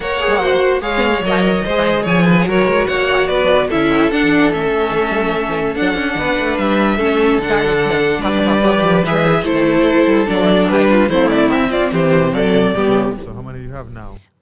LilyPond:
<<
  \new Staff \with { instrumentName = "violin" } { \time 4/4 \tempo 4 = 146 fis''2 f''4 dis''4~ | dis''4 gis''4 cis''4 fis''4 | d''4 e''4 fis''4 e''4~ | e''2 fis''2 |
e''2 fis''2 | d''2 e''4 c''4~ | c''4 d''4 b'4 c''8 d''8 | e''8 d''8 c''4 d''2 | }
  \new Staff \with { instrumentName = "violin" } { \time 4/4 cis''4 c''4 cis''2 | c''4 cis''8 b'8 ais'4 cis''4 | b'4 a'2.~ | a'2. b'4~ |
b'4 a'2. | b'2. a'4~ | a'2 g'8 f'8 e'4~ | e'8 f'8 g'4 a'4 g'4 | }
  \new Staff \with { instrumentName = "viola" } { \time 4/4 ais'8 gis'8 fis'4 gis'4 ais'4 | gis'2 fis'2~ | fis'4 e'4 d'4 cis'4~ | cis'2 d'2~ |
d'4 cis'4 d'2~ | d'4 g'4 gis'4 e'4~ | e'4 d'2 c'4~ | c'2. b4 | }
  \new Staff \with { instrumentName = "cello" } { \time 4/4 ais2 gis4 fis4 | gis4 f4 fis8 gis8 ais4 | b4 cis'4 d'4 a4~ | a2 d'8 cis'8 b8 a8 |
g4 a4 d2 | g4. f8 e4 a4~ | a8 g8 fis4 g4 a4 | c'4 e4 fis4 g4 | }
>>